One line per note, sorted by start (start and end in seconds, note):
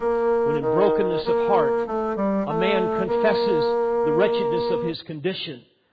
0.00 0.60 A#3
0.60 1.22 D#3
1.24 1.86 A#3
1.86 2.15 A3
2.15 2.46 G3
2.47 3.06 A3
3.06 4.92 A#3